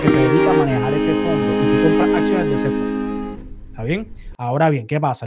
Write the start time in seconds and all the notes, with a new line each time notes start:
0.00 D#3 D#4 G4 A#4
0.34 C#4
0.67 G#2 C4 D#4 G#4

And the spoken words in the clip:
que se dedica a manejar ese fondo y tú compras acciones de ese fondo. ¿Está bien? Ahora bien, ¿qué pasa?